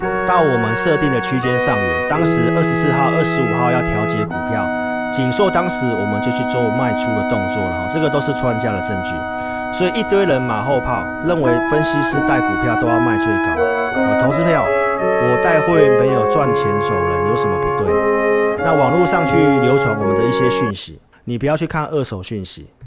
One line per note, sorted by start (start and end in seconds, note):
0.00 1.43 F#3
0.00 2.13 F#4
0.00 1.44 A#4
0.00 1.42 C#5
1.42 2.14 B3
1.42 13.58 B4
1.42 2.13 D#5
2.13 4.28 E3
2.13 4.27 G#4
2.13 4.28 E5
4.28 11.41 B3
4.28 11.43 D#4
4.28 11.44 F#5
11.41 12.13 E4
11.41 12.11 E4
11.41 12.13 G#5
12.11 12.85 D#4
12.11 12.83 F#4
12.11 12.85 F#5
12.85 13.92 E4
12.85 13.54 E4
12.85 13.56 G#5
13.54 13.90 A#3
13.54 13.93 C#5
13.54 14.28 F#5
13.93 14.27 C4
13.93 14.28 D#4
13.93 14.64 D#5
14.27 14.99 C#4
14.27 14.64 E4
14.27 14.97 E5
14.64 15.00 G#4
14.64 15.71 C#5
14.97 15.70 F#3
14.97 15.71 A4
14.97 16.04 D#5
15.72 16.42 G#3
15.72 16.07 G#4
15.72 16.43 C5
16.07 16.41 F#4
16.07 17.86 C#5
16.41 17.85 C#3
16.41 17.84 F4
16.41 18.93 G#4
17.85 18.57 G#3
17.85 18.58 C4
17.85 18.57 D#5
18.57 19.29 C#4
18.57 20.71 C#4
18.57 20.00 F5
18.93 19.28 F#4
19.29 20.01 C#3
19.29 20.00 G#4
20.00 20.71 F#3
20.00 20.71 A#4
20.00 20.71 C#5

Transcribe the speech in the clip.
到我们设定的区间上缘，当时二十四号、二十五号要调节股票，景硕当时我们就去做卖出的动作了哈，这个都是专家的证据。所以一堆人马后炮，认为分析师带股票都要卖最高。哦，投资朋友，我带会员朋友赚钱走人有什么不对？那网络上去流传我们的一些讯息，你不要去看二手讯息，